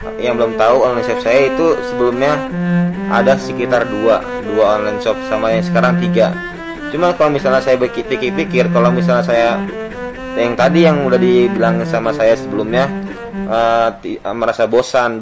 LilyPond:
\new Staff \with { instrumentName = "cello" } { \time 4/4 \tempo 4 = 142 a2 b4 c'4 | b4 c'4 f4 g4 | c4 c'4 b8 a8 b4 | c'4 f2 f'8 e'8 |
d'8 c'8 ais8 g8 c'8 ais8 a8 g8 | f2 e'8 g8 a8 b8 | c'4 f4 fis4 g8 f8 | e8 d8 c4 f8 g8 ais8 g8 | }